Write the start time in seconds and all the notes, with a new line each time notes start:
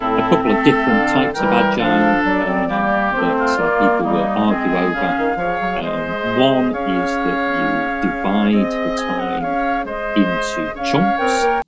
0.00 A2 C4 E4 A4
0.42 A3 A4 E5
0.87 D3 F5
1.32 E3 G3 A#4 G5
1.78 F3 D4 A4 F5
2.24 F#3 D5
2.46 C4
2.68 G3 A#3 G4
3.12 A3 C4 C5
3.38 F4
3.57 A#3 D5
4.03 G3 D#4 D#5
4.46 G#3 C4 G#4
4.92 C#3 C#4 F5
5.17 D#3
5.35 F3 G#4 C#5
5.60 F#3
5.81 G#3 C5 D#5
6.72 C#4 C#5 F5
8.51 C4 D#5
8.97 G#5
9.18 F#5
9.40 C#4 C#5 F5
9.84 G#3 C5 D#5
10.74 C#4 C#5 F5
11.17 C4 A#4 G5
11.40 A#3